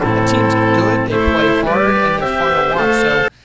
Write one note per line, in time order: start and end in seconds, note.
0.00 1.12 A2
0.00 1.10 C4
0.00 1.08 E4
0.00 1.09 A4
1.08 1.66 A3
1.08 1.65 E4
1.08 1.63 A4
1.08 1.64 C5
1.64 2.18 G3
1.64 2.77 G4
1.64 2.19 B4
1.64 2.20 D5
2.18 2.46 C4
2.18 3.28 C5
2.18 2.75 E5
2.47 2.74 B3
2.77 3.28 A3
2.77 3.28 A4
2.77 3.28 F5